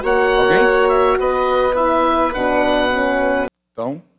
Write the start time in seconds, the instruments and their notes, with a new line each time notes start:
0.00 bassoon A#3, horn F#4, violin C#5, oboe F#5
0.88 oboe E5
1.19 bassoon B3, violin B4, oboe D#5
1.75 horn E4, oboe E5
2.33 bassoon B2, horn D4, oboe F#5
2.90 horn C#4